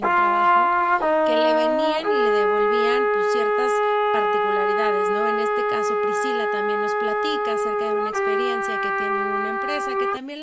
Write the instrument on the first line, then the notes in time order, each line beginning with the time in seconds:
trombone
0.03 F4
1.00 D#4
2.03 G#4
8.13 G4